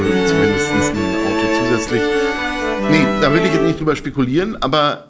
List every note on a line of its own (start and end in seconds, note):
0.00 0.26 F#3
0.00 0.47 C#4
0.00 0.69 A4
0.00 0.93 F#5
0.27 0.47 E3
0.47 0.94 D3
0.47 0.94 D4
0.69 0.92 B4
0.94 1.87 A3
0.94 1.85 E4
0.94 1.88 C#5
0.94 1.87 A5
1.85 3.25 D4
1.85 2.12 D4
1.85 2.35 A4
1.85 2.81 F#5
2.12 2.35 C#4
2.37 2.60 B3
2.37 3.28 B4
2.60 2.77 A3
2.77 3.24 G3
2.77 3.76 E5
3.28 3.75 A3
3.28 3.75 C#4
3.28 3.51 A4
3.51 3.75 G4